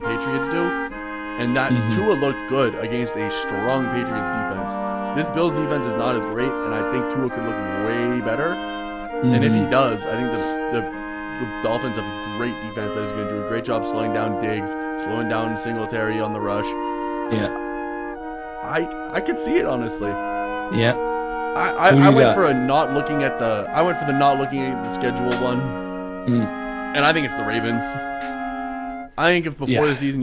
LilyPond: <<
  \new Staff \with { instrumentName = "flute" } { \time 4/4 \tempo 4 = 66 ais'4 c''2 ais'4 | gis'4 ais'4 c''4 d''4 | dis''4 f''2 g''4 | gis''2 dis''4 f''4 |
g''4. gis''8 ais''4 gis''4 | fis''2 f''8 fis''16 gis''16 fis''4 | f''4 dis''4 f''4 fis''4 | dis''2 f''2 | }
  \new Staff \with { instrumentName = "oboe" } { \time 4/4 f'8 g'8 gis'2~ gis'8 g'8~ | g'8 f'8 d'4 c'4 f'4 | g'4 c''4 ais'2 | c''2. ais'4~ |
ais'1~ | ais'2 b'4 ais'4~ | ais'8 gis'8 fis'4 gis'4 ais'4~ | ais'4 gis'2. | }
  \new Staff \with { instrumentName = "clarinet" } { \time 4/4 cis'4 dis'2~ dis'8. cis'16 | c'4 ais4 f'8 dis'8 d'4 | dis'2 d'4 dis'4~ | dis'2 gis'4 f'4 |
dis'2 f'2 | dis'1 | d'4 ais4 b4 cis'4~ | cis'4 c'4 cis'4 c'4 | }
  \new Staff \with { instrumentName = "bassoon" } { \time 4/4 ais4 gis2 dis4 | f4 g4 a4 ais4 | c'4 gis4 ais4 dis4 | gis2 c'4 d'4 |
dis'2 d'2 | dis'4 dis4 gis4 ais4 | ais,4 dis4 gis4 fis4~ | fis4 gis4 cis2 | }
>>